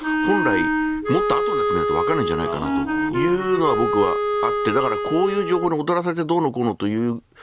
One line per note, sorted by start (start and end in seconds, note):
0.00 1.02 D#4
1.02 2.57 G#4
2.61 2.84 C#4
2.84 3.10 D#4
3.12 3.36 F4
3.36 3.62 F#4
3.62 5.69 G#4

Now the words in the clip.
本来、もっと後になってみないと分からないんじゃないかなというのは僕はあって、だからこういう情報に踊らされてどうのこうのという